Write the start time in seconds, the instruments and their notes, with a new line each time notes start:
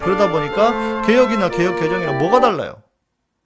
0.00 double bass D4, horn A4, flute D5, oboe F5
0.51 double bass A3, flute C5
1.03 oboe E5
1.49 double bass A#3, horn F4, flute A#4, oboe D5
2.02 horn E4, flute G4
2.28 horn D4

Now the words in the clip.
그러다 보니까 개혁이나 개혁 개정이나 뭐가 달라요?